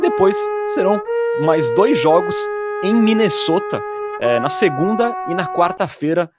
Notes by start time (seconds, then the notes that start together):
0.00 G#4
1.05 A#4
2.10 G#4
4.22 F#4